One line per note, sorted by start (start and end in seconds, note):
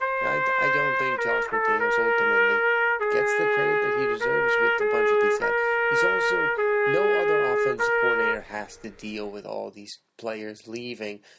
0.00 1.17 C5
1.17 1.47 A#4
1.51 1.79 A4
1.79 2.99 A#4
2.99 4.19 G#4
4.20 4.79 A#4
4.79 5.39 G#4
5.41 6.57 A#4
6.57 7.77 G#4
7.79 8.39 A#4